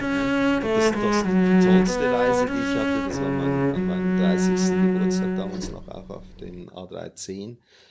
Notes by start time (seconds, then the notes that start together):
0.00 C#4
0.62 A3
0.94 G#3
1.24 F#3
1.87 B3
2.47 C#4
3.13 C#3
3.74 F#3